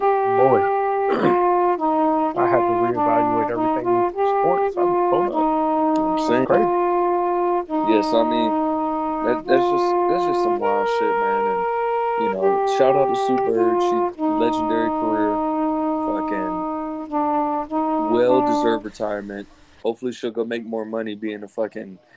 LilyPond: \new Staff \with { instrumentName = "saxophone" } { \time 4/4 \tempo 4 = 102 g'2 f'4 dis'4 | f'4 d'4 dis'8 f'8 g'4 | f'4 dis'2 f'4~ | f'4 dis'2. |
f'2 ais'2~ | ais'4 g'2 f'4 | dis'1~ | dis'4 d'4 dis'4 d'4 | }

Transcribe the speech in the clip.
Boy, I had to reevaluate everything sports. I'm hold up. I'm saying crazy. Yes, I mean that that's just that's just some wild shit, man. And you know, shout out to Sue Bird. She legendary career, fucking well deserved retirement Hopefully, she'll go make more money being a fucking